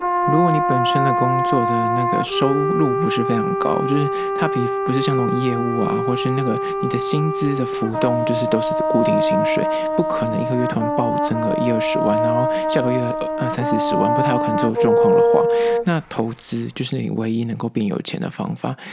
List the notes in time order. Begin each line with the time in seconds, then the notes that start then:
0.00 F4
2.27 G4
7.92 D#4
10.76 D4
11.31 D#4
13.60 D4
14.73 A#3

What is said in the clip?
如果你本身的工作的那个收入不是非常高，就是它比不是像那种业务啊，或是那个你的薪资的浮动，就是都是固定薪水，不可能一个月突然暴增个一二十万，然后下个月呃三四十万，不太有可能这种状况的话，那投资就是你唯一能够变有钱的方法。